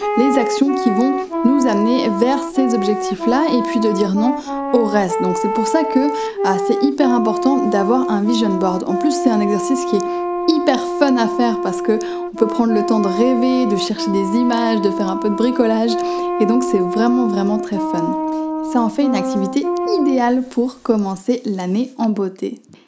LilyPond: \new Staff \with { instrumentName = "saxophone" } { \time 4/4 \tempo 4 = 95 gis'4 fis'4 e'2 | fis'4 e'4. d'8 cis'4 | a'2 g'4 f'4~ | f'4 e'4 f'2~ |
f'2.~ f'8 e'8 | f'2 e'2~ | e'4 f'2. | dis'2 c'4 f'4 | }